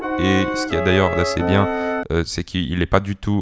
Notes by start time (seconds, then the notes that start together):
0.00 D#4 F#4 C5 F#5
0.69 C#4 G#4 C#5 E5
1.38 C4 A4 D#5 F#5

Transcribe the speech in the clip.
Et ce qui est d'ailleurs d'assez bien, euh, c'est qu'il n'est pas du tout.